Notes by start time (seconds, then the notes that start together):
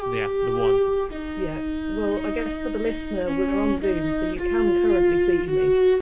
0.00 G4
1.10 D#4
3.26 C#4
3.81 D#4
4.38 F4
5.47 F#4